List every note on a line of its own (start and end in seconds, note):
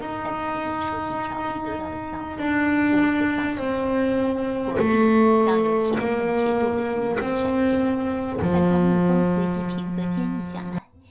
0.00 2.37 D#4
2.37 3.57 D4
3.57 4.77 C4
4.78 5.98 A3
5.98 7.18 A#3
7.19 8.39 C4
8.41 10.78 F3